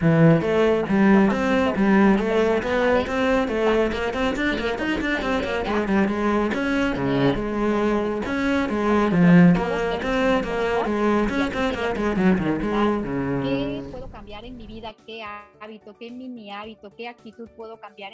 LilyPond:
\new Staff \with { instrumentName = "cello" } { \time 4/4 \tempo 4 = 138 e4 a4 g4 c'4 | g4 a4 b4 c'4 | a4 ais8 c'8 d'8 ais8 dis'8 d'8 | c'8 ais8 gis8 g8 gis4 cis'4 |
cis4 gis2 cis'4 | gis4 f4 ais4 c'4 | ais4 gis4 cis'8 c'8 ais8 gis8 | fis8 dis8 gis4 cis2 | }